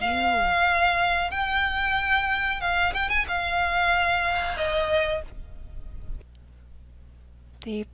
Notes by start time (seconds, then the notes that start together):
0.00 F5
1.30 G5
2.60 F5
2.93 G5
3.09 G#5
3.28 F5
4.57 D#5